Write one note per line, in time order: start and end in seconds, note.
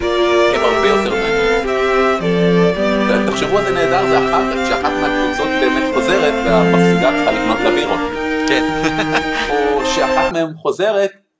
0.00 0.54 A#3
0.00 0.53 F4
0.00 1.10 A#4
0.00 0.53 D5
0.53 0.82 A3
0.53 1.07 G4
0.53 1.08 E5
0.84 1.12 G3
1.07 1.36 A3
1.07 2.72 C4
1.07 1.62 A4
1.07 1.64 F5
1.36 1.63 B3
1.62 2.19 C4
1.62 2.18 G4
1.62 2.20 E5
2.19 2.74 F3
2.19 2.75 A4
2.19 3.30 D5
2.75 3.30 G3
2.75 3.29 B3
2.75 5.36 G4
3.29 4.26 C3
3.29 4.80 C4
3.29 4.55 E5
4.26 4.81 C4
4.55 4.83 F5
4.81 5.36 B3
4.81 5.36 D4
4.81 5.92 G5
5.37 5.90 C4
5.37 5.93 D#4
5.37 6.47 C5
5.90 6.45 A3
5.90 7.00 C4
5.90 8.12 F5
6.47 7.02 F3
6.47 7.01 A4
7.00 7.29 A#3
7.00 7.28 D4
7.00 9.76 A#4
7.29 7.57 C4
7.29 7.57 D#4
7.57 7.84 D4
7.57 7.85 F4
7.84 8.11 A#3
7.84 8.11 D4
8.11 10.31 D#4
8.11 8.68 D#4
8.11 9.79 G5
8.68 9.21 D#3
9.21 9.49 D#4
9.50 9.76 D4
9.76 10.31 C4
9.76 10.31 C5
9.76 10.31 A5